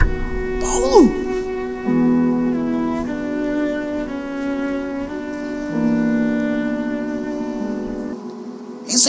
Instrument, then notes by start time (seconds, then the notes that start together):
cello
0.00 F#4
2.53 E4
3.06 D4
4.07 C#4
5.08 D4